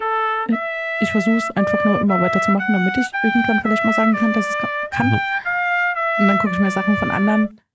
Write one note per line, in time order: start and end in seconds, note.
0.00 0.50 A4
0.51 1.55 E5
1.55 2.07 D5
2.08 2.58 E5
2.58 3.10 F#5
3.12 3.63 G5
3.63 4.12 E5
4.12 4.90 D5
4.91 5.42 G5
5.44 5.95 F5
5.95 6.45 E5
6.45 7.49 D5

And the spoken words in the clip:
Äh, Ich versuche es einfach nur immer weiterzumachen, damit ich irgendwann vielleicht mal sagen kann, dass ich es ka- kann. Mhm. Und dann gucke ich mir Sachen von anderen,